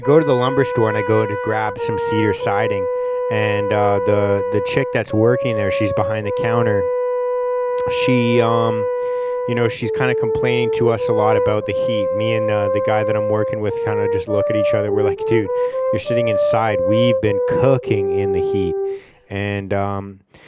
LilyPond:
\new Staff \with { instrumentName = "horn" } { \time 4/4 \tempo 4 = 101 b'2. ais'4 | b'1~ | b'8 cis''2 b'4.~ | b'1~ |
b'8 a'2 b'4 c''8~ | c''2. ais'4 | d''4 g'8 a'8 b'8 c''8 d''4 | c''4 b'4 g'2 | }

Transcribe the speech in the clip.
go to the lumber store and I go to grab some cedar siding. And uh, the the chick that's working there, she's behind the counter. She um, you know, she's kind of complaining to us a lot about the heat. Me and uh, the guy that I'm working with kind of just look at each other. We're like, dude, you're sitting inside. We've been cooking in the heat. And, um,